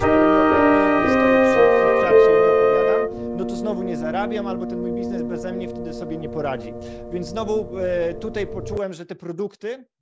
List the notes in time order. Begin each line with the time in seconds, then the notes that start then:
0.00 D#4 G4 A#4 D#5
0.52 D4
1.04 C4 C5
1.55 A#3
2.05 A3 F4
3.08 A#3 A#4 D5